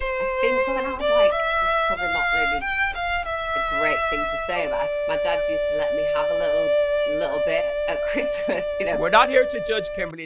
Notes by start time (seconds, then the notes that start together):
0.00 C5
1.00 D5
1.31 E5
1.96 F5
2.61 G5
2.94 F5
3.25 E5
4.55 D5